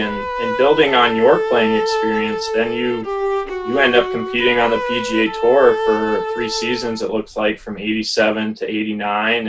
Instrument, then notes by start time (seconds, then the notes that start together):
violin
0.00 B4
0.85 A4
3.03 G4
3.49 F#4
4.38 B4
5.25 A4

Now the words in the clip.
And and building on your playing experience, then you you end up competing on the PGA Tour for three seasons. It looks like from '87 to '89.